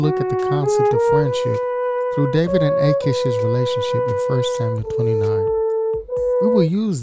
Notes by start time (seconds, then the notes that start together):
0.01 F#4
0.62 G#4
0.92 A#4
1.22 B4
2.44 C#5
3.01 B4
4.83 A4
6.08 B4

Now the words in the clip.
look at the concept of friendship through David and Achish's relationship in 1 Samuel 29. We will use